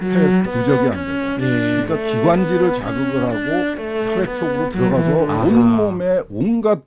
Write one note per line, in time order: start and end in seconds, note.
0.00 0.45 F#3
0.45 0.92 B3
0.94 1.40 C#4
1.40 1.87 D4
1.87 2.34 A3
2.35 2.82 B3
2.83 3.30 C#4
3.30 3.77 D4
3.77 4.24 A3
4.25 4.72 B3
4.73 4.95 F#3
4.95 5.19 E3
5.19 5.42 D3
5.42 5.66 B2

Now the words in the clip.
폐에 누적이 안 되고. 네. 그러니까 기관지를 자극을 하고 혈액 속으로 들어가서 아하. 온몸에 온갖